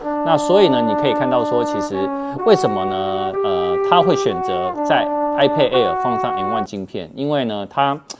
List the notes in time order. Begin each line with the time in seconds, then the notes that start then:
0.00 D4
1.90 C#4
2.37 F#4
3.32 G4
4.28 F#4
4.74 D4
5.72 F#4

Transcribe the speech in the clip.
那所以呢，你可以看到说，其实为什么呢？呃，他会选择在 iPad Air 放上 M1 晶片，因为呢，他